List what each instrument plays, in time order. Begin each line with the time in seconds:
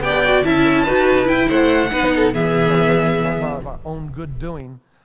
0.00 cello B3, viola G4, violin D5 G5
0.25 viola F#4
0.44 cello C#4, viola E4, violin E5 A5
0.82 cello D#4, viola F#4, violin B4
1.24 viola E4, cello E4, violin G5
1.48 cello A3, violin C5 F#5
1.91 cello B3, viola D#4, violin B4
2.15 violin A4
2.33 cello E3, viola B3, violin G#4 E5